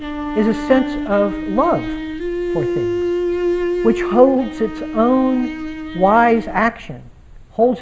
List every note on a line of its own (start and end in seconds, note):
0.00 1.09 D4
1.11 2.19 D#4
2.19 4.37 F4
4.39 6.57 D#4